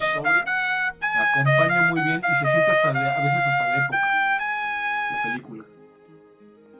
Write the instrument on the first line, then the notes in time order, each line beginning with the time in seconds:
trumpet
0.00 D#5
0.24 F5
0.45 F#5
1.01 G#5
1.45 D#5
1.69 F5
1.95 F#5
2.22 F5
2.44 D#5
2.94 F5
3.91 G5
4.39 G#5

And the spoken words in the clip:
sobria acompaña muy bien y se siente hasta de, a veces hasta de época la película.